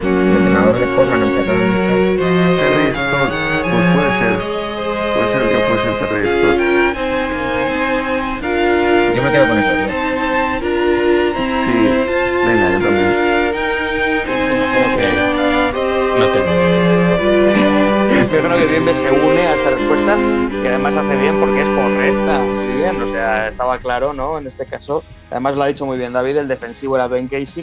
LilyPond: <<
  \new Staff \with { instrumentName = "violin" } { \time 4/4 \tempo 4 = 82 fis'4 cis''2 dis''4 | f''8 fis''8 gis''4 dis''2~ | dis''8 f''8 g''8 gis''2 f''8~ | f''8 g''4 a''4 ais''4.~ |
ais''8 a''4 f''4 g''4 gis''8~ | gis''8 g''8 f''8 dis''4 d''4.~ | d''4 c''2. | b'1 | }
  \new Staff \with { instrumentName = "violin" } { \time 4/4 cis'4 fis'4 ais'4 c''4 | cis''2~ cis''8 c''4.~ | c''8 gis'8 ais'8 c''2 ais'8~ | ais'4. c''4 ais'4 c''8~ |
c''4. ais'2 c''8~ | c''8 d''4 c''2 b'8~ | b'4 g'2 f'4 | g'1 | }
  \new Staff \with { instrumentName = "viola" } { \time 4/4 ais4 cis'4 fis'2 | gis'1~ | gis'8 f'4 dis'2 f'8~ | f'8 dis'2 f'4 c'8~ |
c'8 f'2 dis'4.~ | dis'8 d'4 g'4 gis'4 f'8 | d'8 g'16 f'16 dis'2 d'8 c'8 | d'1 | }
  \new Staff \with { instrumentName = "cello" } { \time 4/4 fis4 ais4 fis4 f8 dis8 | cis8 dis8 f8 fis8 gis2~ | gis8 cis'4 c'8 ais8 c'4 d'8~ | d'8 dis'4 c'4 d'4 e'8~ |
e'8 f'4 d'4 dis'4 c'8~ | c'8 b4 c'4 f4 g8~ | g4 c4 c'8 ais8 gis4 | g1 | }
>>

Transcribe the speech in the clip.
El entrenador de Portland, al que acaban de echar. Terry Stotts, pues puede ser. Puede ser que fuese el Terry Stotts. Yo me quedo con esos dos. Sí, venga, yo también. Sí, me imagino Es que, que no tengo ni idea, obviamente. me imagino que Bienve se une a esta respuesta y además hace bien porque es correcta. Muy bien, o sea, estaba claro, ¿no? En este caso, además lo ha dicho muy bien David, el defensivo era Ben Casey